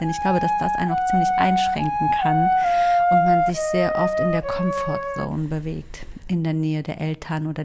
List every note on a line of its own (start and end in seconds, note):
0.00 0.87 G#5
0.87 1.75 F#5
1.77 2.20 G#5
2.20 2.63 F#5
2.63 3.51 F5
3.53 4.41 D#5
4.42 5.30 C#5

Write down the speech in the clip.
Denn ich glaube, dass das einen auch ziemlich einschränken kann und man sich sehr oft in der Comfortzone bewegt, in der Nähe der Eltern oder